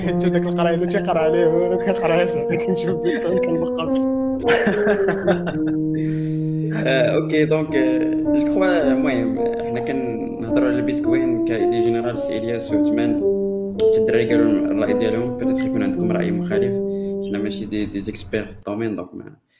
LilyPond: \new Staff \with { instrumentName = "tuba" } { \time 4/4 \tempo 4 = 109 f2 ais2~ | ais2 b4 c'4 | ais8 gis8 g8 f8 dis2~ | dis2 dis'4 d'4 |
c'4 ais2 d'4 | e'4 f'4 cis'4 d'4 | g4 a4 d'4 b4 | c'4 f4 g2 | }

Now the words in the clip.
حيت ذاك القرايه اللي تيقرأ عليه وأنا كنقراها زعما كنشوف بيتكوين كنبقص أوكي دونك جو كخوا المهم حنا كنهضروا على البيتكوين كايدي جينيرال سي إلياس وعثمان الدراري قالوا الرأي ديالهم بيتيتر يكون عندكم رأي مخالف. حنا ماشي دي دي زيكسبير في الدومين دونك ما